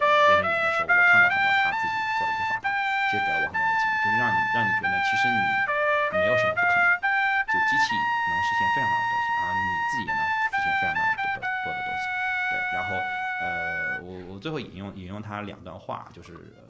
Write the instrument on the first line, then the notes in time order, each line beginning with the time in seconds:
trumpet
0.00 D5
0.43 E5
0.87 F5
1.30 G5
1.72 A5
2.63 G5
3.53 A5
4.83 G5
5.67 D5
6.11 D#5
6.56 F5
7.02 G5
7.47 A5
7.88 A#5
10.06 A5
10.52 G5
10.94 A5
11.17 G5
11.41 F#5